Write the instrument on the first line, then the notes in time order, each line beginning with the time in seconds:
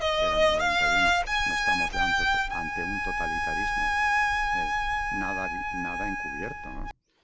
violin
0.00 D#5
0.59 F5
1.26 G#5
1.92 G5
2.49 G#5